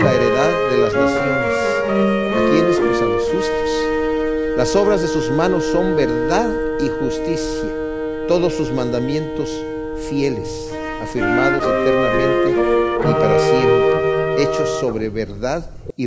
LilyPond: <<
  \new Staff \with { instrumentName = "trumpet" } { \time 4/4 \tempo 4 = 129 dis''2 f''2 | dis''2 d''4 g''4~ | g''1~ | g''1~ |
g''1~ | g''1 | f''4 dis''2 d''4 | dis''1 | }
  \new Staff \with { instrumentName = "horn" } { \time 4/4 c''2 cis''2~ | cis''4 c''4 ais'2~ | ais'1~ | ais'1~ |
ais'1~ | ais'1~ | ais'4 c''2 ais'4~ | ais'1 | }
  \new Staff \with { instrumentName = "viola" } { \time 4/4 gis'2. ais'4~ | ais'4 f'2 dis'4~ | dis'1~ | dis'1~ |
dis'1~ | dis'1 | f'4 g'4 f'2 | g'1 | }
  \new Staff \with { instrumentName = "double bass" } { \time 4/4 gis2 cis'8 c'8 ais8 gis8 | g4 a4 ais4 dis'4~ | dis'2~ dis'8 dis4.~ | dis1~ |
dis1~ | dis2. dis'4 | d'4 c'4 gis4 ais4 | dis1 | }
>>